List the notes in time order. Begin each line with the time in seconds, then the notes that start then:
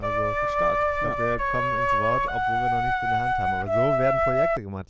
0.01 D5
1.38 C#5
2.27 F#5
3.65 E5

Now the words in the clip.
Also Stark. ich glaube, wir kommen ins Wort, obwohl wir noch nichts in der Hand haben. Aber so werden Projekte gemacht.